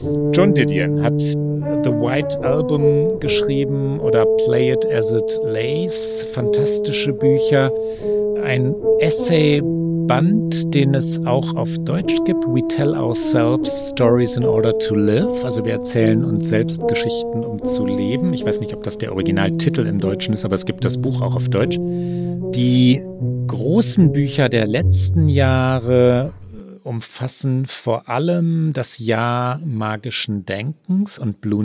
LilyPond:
\new Staff \with { instrumentName = "tuba" } { \time 4/4 \tempo 4 = 75 d2 d'8. cis'16 b8 a8 | gis4 a2. | gis4 a4 gis4 a8 b8 | e2. e'4~ |
e'8 dis'8 cis'8 b8 a4 b4 | e4 ais4 b4 gis4 | e4 fis4 b,4 f4 | fis4 b,4 cis4 fis,4 | }